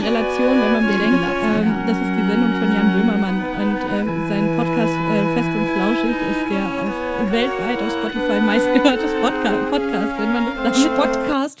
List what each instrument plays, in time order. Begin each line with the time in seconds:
0.00 cello B3, clarinet F#4, violin D5, oboe G#5
0.81 cello C#4, clarinet F4, violin C#5
1.61 cello F#3, clarinet C#4, violin A#4, oboe F#5
3.24 cello B3, clarinet D#4, violin B4
4.03 cello E3, clarinet E4, oboe G#5
5.66 cello E4
6.07 cello D#4
6.48 cello C#4, violin C#5
6.86 cello B3
7.28 cello A#3, clarinet F#4, oboe F#5
7.71 clarinet E4
8.10 cello B3, clarinet D4, violin B4
8.91 cello C4, clarinet D#4, violin A4
9.30 violin G#4
9.72 clarinet C#4, cello C#4, oboe F5
10.15 violin A#4
10.53 cello A3, clarinet C4, violin C5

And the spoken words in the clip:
Relation, wenn man In bedenkt, Relation, ähm, ja. das ist die Sendung von Jan Böhmermann und äh, sein Podcast äh, Fest und Flauschig ist der auf weltweit auf Spotify meistgehörtes Podca Podcast. Wenn man das damit Podcast